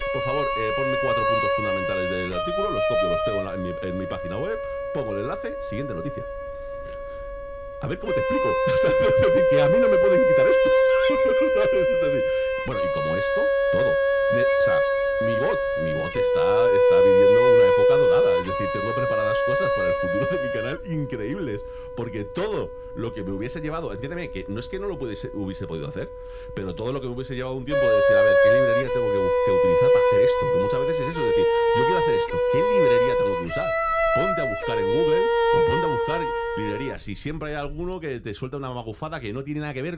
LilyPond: \new Staff \with { instrumentName = "violin" } { \time 4/4 \tempo 4 = 52 cis''2 dis''4 cis''4~ | cis''2. c''4~ | c''2. cis''4~ | cis''2 b'2 |
cis''2 b'2~ | b'1 | cis''4 b'2 ais'4 | b'4 e''4 ais'2 | }